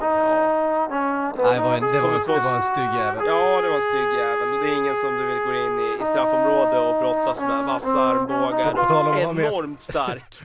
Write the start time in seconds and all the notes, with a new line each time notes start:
0.00 D#4
0.89 C#4
1.36 B3
1.56 D#4
1.81 G#4
2.26 F#4
3.19 G#4
5.99 D#4
7.36 C#4
7.82 C4
8.27 C#4
8.50 D#4
8.76 F4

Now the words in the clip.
Ja. Nej, det var en, det var en, på- det var en stygg jävel. Ja, det var en stygg jävel och det är ingen som du vill gå in i, i straffområde och brottas med. Vassa armbågar På- på och ha med- enormt stark.